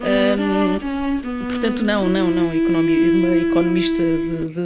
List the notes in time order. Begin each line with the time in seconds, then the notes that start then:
0.00 B3
0.38 D4
0.81 C#4
1.23 B3
2.02 E4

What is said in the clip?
Um, Portanto, não, não, não, uma economista de,